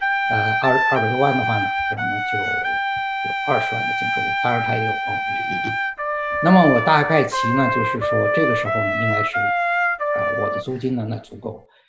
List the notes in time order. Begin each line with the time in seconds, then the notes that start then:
0.00 G5
0.63 A5
0.95 G5
1.97 F#5
2.63 G5
5.97 D5
7.31 C5
8.00 D5
8.64 E5
9.33 F5
9.99 D5